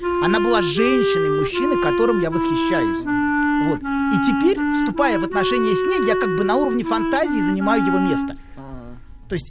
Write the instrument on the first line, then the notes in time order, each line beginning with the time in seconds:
clarinet
0.00 F4
0.74 G4
1.52 F4
2.28 E4
3.02 D4
3.80 C#4
4.54 D4
4.93 E4
5.29 F#4
6.81 E4
7.20 D4
7.56 C#4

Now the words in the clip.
Она была женщиной, мужчиной, которым я восхищаюсь. Вот. И теперь, вступая в отношения с ней, я как бы на уровне фантазии занимаю его место. То есть